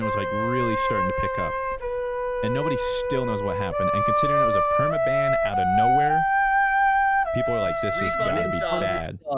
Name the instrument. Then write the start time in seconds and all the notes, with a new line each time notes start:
flute
0.00 C5
1.80 B4
3.71 D5
4.90 E5
5.50 F#5
6.09 G5
7.24 E5